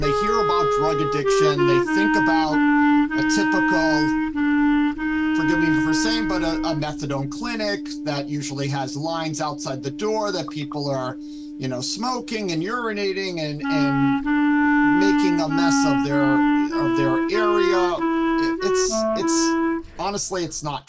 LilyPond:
\new Staff \with { instrumentName = "clarinet" } { \time 4/4 \tempo 4 = 97 gis'2 g'8 f'8 dis'4 | d'4 dis'2 d'4 | dis'2. d'4~ | d'1~ |
d'1~ | d'2 cis'4 d'4~ | d'4 cis'4 d'4 e'4 | f'4 e'4 fis'8 a8 e'4 | }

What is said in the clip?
they hear about drug addiction, they think about a typical forgive me for saying, but a, a, methadone clinic that usually has lines outside the door that people are, you know, smoking and urinating and and making a mess of their of their area. It's it's honestly, it's not